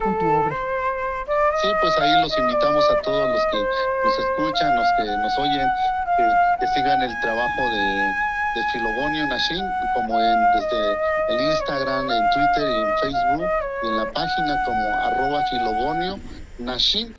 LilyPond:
\new Staff \with { instrumentName = "flute" } { \time 4/4 \tempo 4 = 119 a'4 c''4. d''8 dis''4 | f''8 dis''8 d''4 dis''4 c''4~ | c''4 f''4 fis''2 | f''4 fis''4 gis''2~ |
gis''2. fis''4 | f''4 dis''2 cis''4 | f''4 dis''4 f''8 dis''8 cis''4 | fis''1 | }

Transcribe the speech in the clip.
con tu obra. Sí, pues ahí los invitamos a todos los que nos escuchan, los que nos oyen, que, que sigan el trabajo de de Filogonio Nashin, como en desde el Instagram, en Twitter y en Facebook, y en la página como arroba Filogonio Nashin